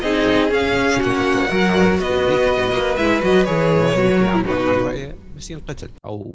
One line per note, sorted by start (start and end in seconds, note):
0.00 0.50 C4
0.00 0.49 D#4
0.00 0.98 G#4
0.00 0.49 D#5
0.49 1.47 C#4
0.49 1.00 C#4
0.49 1.02 F5
0.98 1.50 A#3
0.98 1.48 F#4
0.98 2.00 F#5
1.48 1.99 F#3
1.48 2.96 F#4
1.48 1.99 A#4
1.99 2.72 B3
1.99 4.19 B4
1.99 2.96 D#5
2.72 2.96 A#3
2.96 3.22 G#3
2.96 3.20 E4
2.96 3.20 E5
3.20 3.47 F#3
3.20 3.45 F#4
3.20 3.44 D#5
3.44 3.94 E3
3.44 3.94 G#4
3.44 4.43 C#5
3.94 4.43 F#3
3.94 4.33 F#4
4.19 4.44 A#4
4.33 4.44 E4
4.44 4.98 B2
4.44 4.94 D#4
4.44 4.94 F#4
4.44 4.95 B4